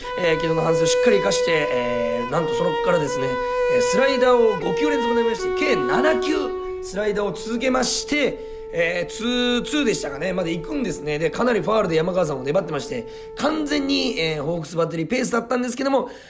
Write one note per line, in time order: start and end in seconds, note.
0.02 2.31 B4
2.31 3.06 A#4
3.06 4.60 B4
4.62 5.38 A#4
5.38 6.92 F#4
6.92 14.58 A4